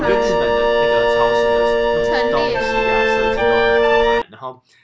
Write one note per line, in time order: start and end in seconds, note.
0.00 2.57 A#3
0.00 4.22 F4
0.00 2.53 D5
0.00 2.54 A#5
2.53 3.38 A3
2.53 3.36 C5
2.53 3.37 A5
3.36 4.22 A#3
3.36 4.20 D5
3.36 3.79 G5
3.82 4.02 A5
4.02 4.22 A#5